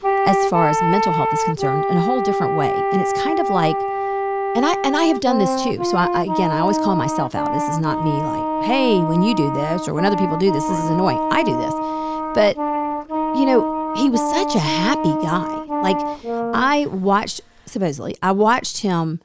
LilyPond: \new Staff \with { instrumentName = "saxophone" } { \time 4/4 \tempo 4 = 115 g'4 a'2 g'4~ | g'1~ | g'2 c'4 f'4 | dis'2 d'4 dis'4~ |
dis'2. d'4 | dis'1 | d'4 dis'2 d'4 | dis'2 d'4 ais4 | }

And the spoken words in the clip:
as far as mental health is concerned in a whole different way. And it's kind of like, and I and I have done this too. So I, I again, I always call myself out. This is not me like, hey, when you do this or when other people do this, this is annoying. I do this, but you know, he was such a happy guy. Like I watched supposedly, I watched him